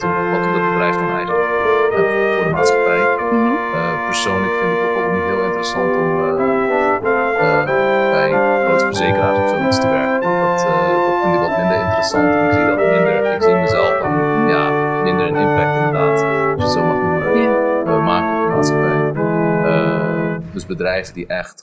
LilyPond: <<
  \new Staff \with { instrumentName = "trumpet" } { \time 4/4 \tempo 4 = 94 c''2 d''4 dis''4 | f''4 d''2.~ | d''2 e''4 f''4 | g''4 f''4 g''2 |
a''2. f''4 | e''8 f''16 g''16 e''4 d''2 | fis''4 e''4 d''2 | cis''4 d''4 b'2 | }
  \new Staff \with { instrumentName = "horn" } { \time 4/4 a'2 ais'2 | c''4 ais'2.~ | ais'4 g'2 a'8 b'8 | c''2 b'4 c''4~ |
c''4. d''8 e''4 d''4~ | d''4 cis''4 a'2~ | a'4. g'8 fis'4 e'4~ | e'4 fis'4 e'2 | }
  \new Staff \with { instrumentName = "trombone" } { \time 4/4 f'2. g'4 | f'1~ | f'2 e'8 d'8 c'8 d'8 | e'4 d'8 c'8 d'4 e'4 |
f'2 e'4 a'4 | ais'4 a'8 g'8 fis'2 | d'4 cis'4 d'4 b4 | a2 gis2 | }
  \new Staff \with { instrumentName = "tuba" } { \time 4/4 f2 ais8 a8 g4 | a4 ais2.~ | ais4 b4 c'8 b8 a4 | g2. c'4 |
f4 f'4 cis'4 d'4 | g4 a4 d2~ | d4 a4 b4 gis4 | a4 d4 e2 | }
>>